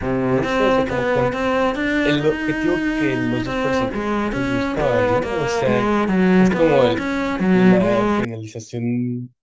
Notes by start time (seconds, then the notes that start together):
0.01 C3
0.43 C4
0.89 B3
1.32 C4
1.75 D4
2.18 D#4
3.45 C4
3.93 G#3
4.32 C#4
4.80 B3
5.23 A#3
5.65 G#3
6.08 F#3
6.53 B3
6.98 C#4
7.39 F#3
7.80 G#3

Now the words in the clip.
no sé, o sea, como con el objetivo que los dos personajes buscaban, ¿no? O sea, es como el, la finalización